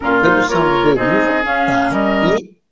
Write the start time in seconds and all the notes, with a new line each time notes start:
0.00 A#2 C#4 F4 A#4
0.21 D#4 C5
0.47 A#3 F4 A#4 C#5
0.95 C4 D#4 G#4 D#5
1.42 C#4 F5
1.91 G3 A#4 D#5